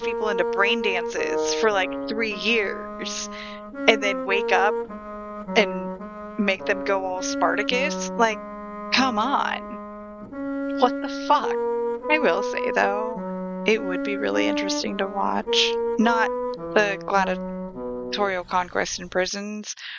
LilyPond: \new Staff \with { instrumentName = "bassoon" } { \time 4/4 \tempo 4 = 105 ais2 dis4 cis4 | gis2~ gis8 cis'8 c'8 ais8~ | ais8 gis4 fis4 gis4 cis8~ | cis8 cis'4 fis4 gis4.~ |
gis2 cis'2 | ais4 b2 fis4 | cis'4 d'4 gis4 ais4 | b4 e4 fis4 b,4 | }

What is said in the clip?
people into brain dances for like three years, and then wake up and make them go all Spartacus. Like, come mm-hmm. on, mm-hmm. what the fuck? I will say though, it would be really interesting to watch. Not the gladiatorial conquest in prisons,